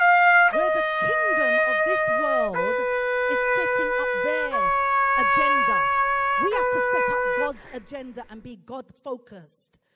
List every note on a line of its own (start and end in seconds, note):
0.00 0.50 F5
0.51 2.51 D#5
2.54 4.51 B4
4.51 6.51 C#5
6.51 7.51 B4